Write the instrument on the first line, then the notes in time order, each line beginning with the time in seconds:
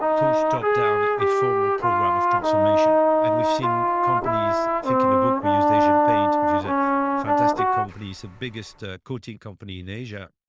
trombone
0.00 D#4
0.61 G#4
1.18 G4
1.82 F4
2.42 D#4
3.61 F4
4.24 E4
4.84 C4
5.42 D4
6.66 C#4
7.25 D4
7.57 F#4